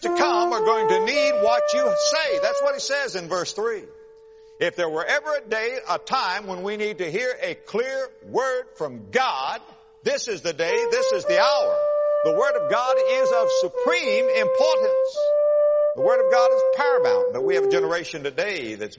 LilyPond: \new Staff \with { instrumentName = "horn" } { \time 4/4 \tempo 4 = 107 f'4 a'4 d''2 | cis''4 a'2.~ | a'1~ | a'1~ |
a'2. ais'8 c''8 | d''2. c''4~ | c''8 b'8 c''2 d''4~ | d''8 c''4. b'4 g'4 | }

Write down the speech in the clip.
to come are going to need what you say. That's what he says in verse 3. If there were ever a day, a time when we need to hear a clear word from God, this is the day, this is the hour. The Word of God is of supreme importance. The Word of God is paramount, but we have a generation today that's